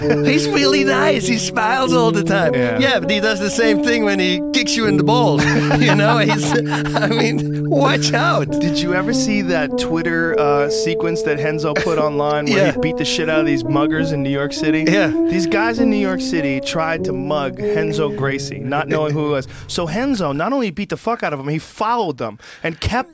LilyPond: \new Staff \with { instrumentName = "tuba" } { \time 4/4 \tempo 4 = 99 d4 g4 fis4 e4 | b4 cis'4 d'2 | d1~ | d2 d'4 c'4 |
b4 a2.~ | a4 b4 e'8 dis'8 cis'4 | dis'4 e'4 c'4 cis'4 | fis4 gis4 cis2 | }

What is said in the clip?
he's really nice. He smiles all the time. Yeah. but he does the same thing when he kicks you in the balls. you know, he's. I mean, watch out. Did you ever see that Twitter uh, sequence that Renzo put online where Yeah. he beat the shit out of these muggers in New York City? Yeah. These guys in New York City tried to mug Renzo Gracie, not knowing who he was. So Renzo not only beat the fuck out of them, he followed them and kept